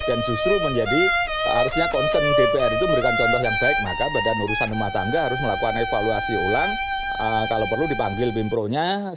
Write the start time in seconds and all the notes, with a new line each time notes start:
0.00 D#5
0.85 F5
1.27 D#5
1.71 F5
1.93 D#5
2.13 D5
2.59 D#5
3.01 F5
3.43 G5
3.86 A#5
4.47 G#5
4.72 G5